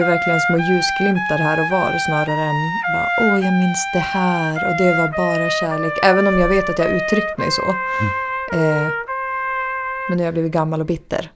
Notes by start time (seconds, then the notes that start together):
0.00 F5
0.58 G5
1.14 G#5
1.70 G5
2.27 A#5
2.83 F5
3.41 G5
4.55 F5
5.12 D#5
5.70 D5
6.78 D#5
7.38 C5
8.49 A#4
9.07 C5